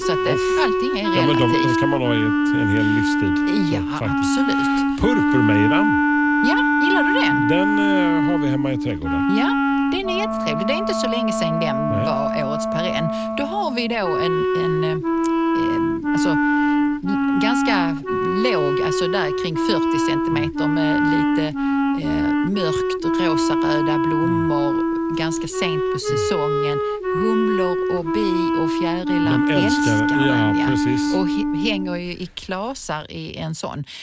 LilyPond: \new Staff \with { instrumentName = "clarinet" } { \time 4/4 \tempo 4 = 60 fis'4 e'4 d'2 | cis'4 d'2.~ | d'4 cis'4 a2~ | a2 fis'4 e'4 |
d'4 cis'4 fis'4. e'8~ | e'8 d'4 cis'8 d'8 fis'8 e'4~ | e'4. fis'8 gis'4 fis'4 | e'4 d'2. | }